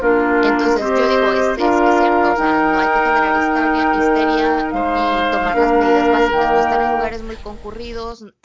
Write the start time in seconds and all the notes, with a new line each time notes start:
0.00 A#3 D4 F4 A#4
0.76 C4 G4 C5 D#5
1.56 D4 F4 A#4 F5
2.37 D#4 G5
3.96 D#3
4.70 G#3 C5 F5
5.52 A#3 D4 A#4
6.31 D#3 A#3 G5